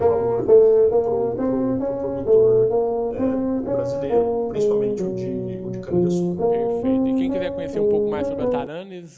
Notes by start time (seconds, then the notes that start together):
0.00 A#3
0.47 A3
0.91 A#3
1.38 C4
1.79 C#4
2.25 A3
2.70 A#3
3.18 C4
3.65 C#4
4.09 A#3
4.53 G#3
4.97 F#3
5.91 F3
6.38 A#3
6.82 C4
7.28 C#4
7.73 G#3
8.17 C#4
8.40 B3